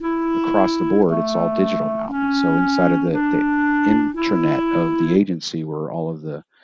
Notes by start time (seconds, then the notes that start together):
0.00 E4
1.06 A3
2.08 C#4
3.11 D4
4.13 E4